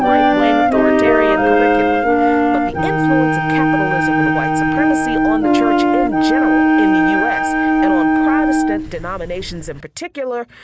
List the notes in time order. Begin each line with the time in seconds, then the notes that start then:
0.00 B3 D4 D5 G5
0.38 F5
0.68 C4 D#4 G4 D#5
1.04 A#3
1.36 G#3 C5 F5
2.02 A#3 D4 A#4
2.74 D#3 D#4 G5
4.75 D#4
5.40 D4 F4 F5
6.08 D#4 G5